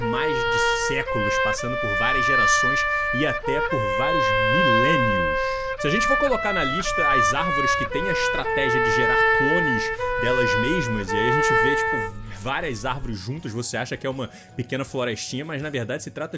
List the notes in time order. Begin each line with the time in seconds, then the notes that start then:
0.00 A#4
1.06 C5
1.56 D5
3.43 A#4
3.69 C5
5.77 D5
6.30 E5
6.83 D5
7.35 C#5
7.90 B4
8.43 A4
9.98 B4
11.07 A4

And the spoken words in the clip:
mais de séculos, passando por várias gerações e até por vários milênios. Se a gente for colocar na lista as árvores que têm a estratégia de gerar clones delas mesmas, e aí a gente vê, tipo, várias árvores juntas, você acha que é uma pequena florestinha, mas na verdade se trata